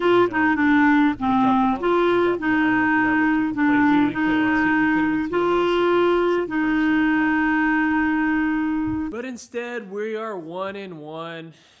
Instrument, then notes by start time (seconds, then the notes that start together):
clarinet
0.00 F4
0.30 D#4
0.55 D4
1.19 C4
1.79 F4
2.39 D#4
3.53 D4
4.11 D#4
5.30 F4
6.47 D#4